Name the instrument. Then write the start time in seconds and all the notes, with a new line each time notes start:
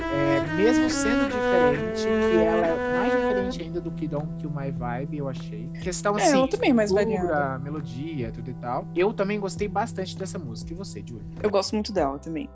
cello
0.00 E4
0.47 D#4
0.91 C#4
1.30 B3
1.76 A3
2.66 B3
3.51 E3